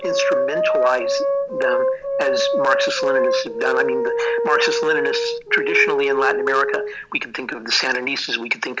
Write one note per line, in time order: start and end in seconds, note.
0.00 0.49 C#5
0.49 0.98 D#5
0.98 1.48 C#5
1.48 1.97 C5
2.01 2.95 C#5
2.95 3.45 C5
3.46 5.45 A#4
5.46 6.95 G#4